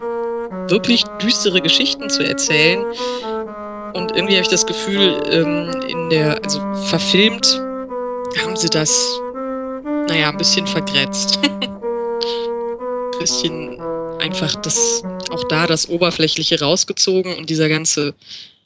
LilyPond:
\new Staff \with { instrumentName = "bassoon" } { \time 4/4 \tempo 4 = 122 ais4 fis4 gis4 cis4 | cis'4 ais4 b8 a8 gis4 | a2 d4 d'8 c'8 | b8 a8 g2 c'4 |
b4 a4 b4 c'4 | d'4 g2. | ais2 b4 b,4 | e4 fis8 gis8 ais8 fis8 b4 | }